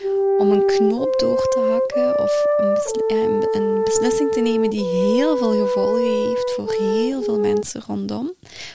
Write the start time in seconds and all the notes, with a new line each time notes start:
0.00 G4
0.97 C5
1.91 D5
2.86 A4
4.77 B4
6.64 A4
7.17 G#4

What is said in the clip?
om een knoop door te hakken of een, besli ja, een, beslissing te nemen die heel veel gevolgen heeft voor heel veel mensen rondom